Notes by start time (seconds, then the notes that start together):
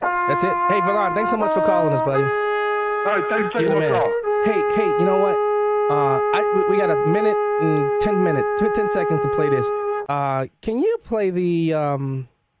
0.02 F4
1.40 D#4
2.13 G#4
3.52 A#4
4.23 G#4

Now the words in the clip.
That's it. Hey, Verlon, thanks so much for calling us, buddy. All right, thanks for taking the my call. Hey, hey, you know what? Uh, I we, we got a minute and ten minutes, t- ten seconds to play this. Uh, can you play the um,